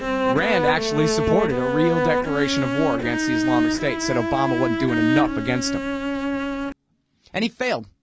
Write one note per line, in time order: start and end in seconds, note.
0.00 0.38 C4
0.39 0.75 B3
0.75 1.50 A3
1.50 2.24 B3
2.24 2.99 C#4
3.02 3.77 D#4
3.78 4.88 E4
4.88 5.25 D#4
5.25 6.72 C#4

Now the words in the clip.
Rand actually supported a real declaration of war against the Islamic State, said Obama wasn't doing enough against him. And he failed.